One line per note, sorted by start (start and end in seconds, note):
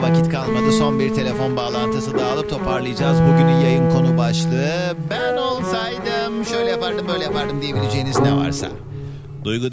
0.00 0.43 E3
0.46 1.30 A3
1.30 1.71 G#3
1.71 2.14 A3
2.17 2.58 G#3
2.58 2.99 F#3
2.99 5.14 E3
5.15 5.58 B3
5.59 6.01 F#3
6.03 6.45 G#3
6.46 6.88 A#3
6.88 7.06 G#3
7.06 7.27 F#3
7.31 7.73 G#3
7.73 8.16 G#2
8.17 8.60 C#3